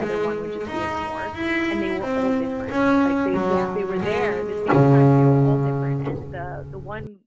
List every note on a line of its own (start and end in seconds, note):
0.00 0.67 G#3
0.67 1.34 D#4
1.34 2.01 E4
2.01 2.68 C4
2.69 3.33 C#4
3.33 4.01 F#3
4.01 4.69 G#3
4.72 6.07 C#3